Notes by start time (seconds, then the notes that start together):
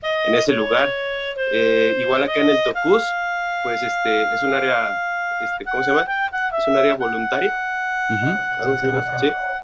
0.02 D#5
0.47 C#5
1.36 C5
2.27 D#5
2.74 F5
5.65 F#5
6.06 G5
6.31 F#5
6.51 E5
6.99 F#5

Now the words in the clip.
en ese lugar. Eh, igual acá en el Tocuz, pues este, es un área, este, ¿cómo se llama? Es un área voluntaria. Ujú. Sí.